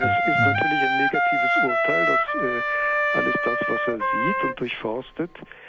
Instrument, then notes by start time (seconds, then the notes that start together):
trumpet
0.00 F5
0.54 G5
1.13 F5
1.68 E5
2.26 D5
3.99 C5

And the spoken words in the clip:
Nein, es ist Nein. natürlich ein negatives Urteil, dass äh, alles das, was er sieht und durchforstet,